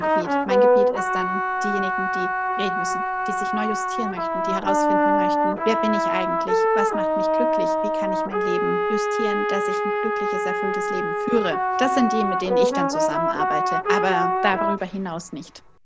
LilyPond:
\new Staff \with { instrumentName = "trombone" } { \time 4/4 \tempo 4 = 130 dis'8 cis'8 b4 fis'2~ | fis'1~ | fis'4 e'4 d'2 | e'2 a'4 dis'4~ |
dis'2 gis'2~ | gis'1~ | gis'4 fis'2 b8 cis'8 | dis'8 e'8 fis'4 gis'8 fis'4 e'8 | }